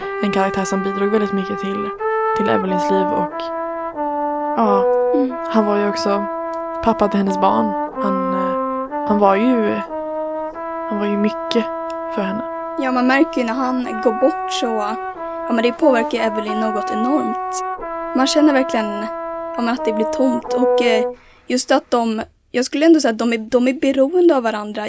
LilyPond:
\new Staff \with { instrumentName = "trombone" } { \time 4/4 \tempo 4 = 91 g'2. a'4 | d'4 e'4 d'4 b4 | e'2. d'4 | c'4. d'8 e'4 dis'4 |
e'1~ | e'4 fis'2 e'4 | d'8 e'8 fis'2 e'4~ | e'2 dis'4 b4 | }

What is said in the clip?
en karaktär som bidrog väldigt mycket till, till Evelyns liv och ja, Mm. han var ju också pappa till hennes barn. Han, eh, han var ju han var ju mycket för henne. Ja, man märker ju när han går bort så, ja men det påverkar Evelyn något enormt. Man känner verkligen ja, men att det blir tomt och eh, just att de, jag skulle ändå säga att de är, de är beroende av varandra